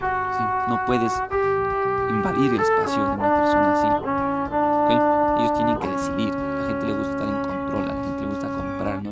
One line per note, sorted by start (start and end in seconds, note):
0.01 1.30 F#4
1.30 2.57 G4
2.57 2.85 A4
2.85 3.18 C#4
3.20 4.01 D4
4.04 4.50 C#4
4.50 5.79 D4
5.83 9.03 C#4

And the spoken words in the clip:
No puedes invadir el espacio de una persona así. ¿Okay? Ellos tienen que decidir. A la gente le gusta estar en control, a la gente le gusta comprar, no